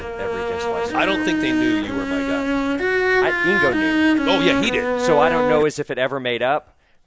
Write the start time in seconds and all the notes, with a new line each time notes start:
0.00 A#3
0.89 D#4
1.86 C#4
2.79 F#4
3.26 F4
3.72 D#4
4.17 C#4
4.66 B3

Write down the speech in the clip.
every Den Splicer. I don't think they knew you were my guy. I, Ingo knew. Oh yeah, he did. So I don't know as if it ever made up,